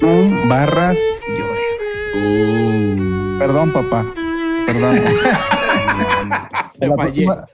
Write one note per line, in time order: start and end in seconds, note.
0.00 0.28 A4
0.28 0.58 A#4
0.62 0.87 C5
0.87 1.17 A4
1.21 1.78 A#4
1.78 2.97 G#4
2.98 4.15 F#4
4.15 4.75 E4
4.76 5.32 G#4
5.32 5.92 C#5
5.94 6.23 B4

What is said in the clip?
Un barras llore, güey. Uh. Perdón, papá. Perdón. a, la próxima,